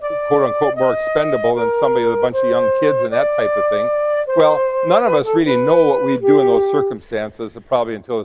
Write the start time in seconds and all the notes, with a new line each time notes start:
0.00 D5
0.75 D#5
1.53 A#4
2.31 C5
3.09 D5
4.26 C5
5.02 B4
5.22 A4
5.45 B4
6.19 G4